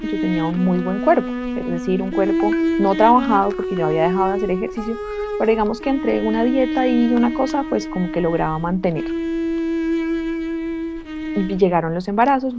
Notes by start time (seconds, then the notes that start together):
0.00 D#4
0.55 B3
2.12 E4
2.90 D#4
3.14 C#4
3.42 F#4
4.76 G#4
5.80 D#4
8.94 E4
11.05 D#4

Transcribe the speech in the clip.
yo tenía un muy buen cuerpo, es decir, un cuerpo no trabajado porque yo había dejado de hacer ejercicio, pero digamos que entre una dieta y una cosa, pues como que lograba mantener. Llegaron los embarazos,